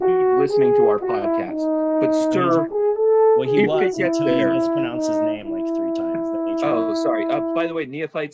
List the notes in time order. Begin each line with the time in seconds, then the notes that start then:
0.00 F#4
0.48 G#4
1.01 F#4
1.22 E4
1.47 D#4
2.44 E4
2.70 G#4
2.95 A4
3.44 G#4
3.70 F#4
3.93 E4
4.90 D#4
5.43 E4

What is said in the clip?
he's listening to our podcast, but sir, Well, he If was it gets until you there. mispronounced his name like three times. Then he tried. oh, sorry. Uh, by the way, Neophyte